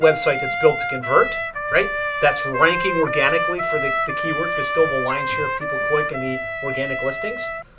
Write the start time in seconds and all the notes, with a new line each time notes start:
0.01 F5
1.01 E5
1.54 D5
2.53 C5
3.05 D5
3.57 E5
4.07 D5
5.08 C5
5.60 D5
6.12 E5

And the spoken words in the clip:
website that's built to convert, right? That's ranking organically for the, the keywords because still the lion's share of people click in the organic listings.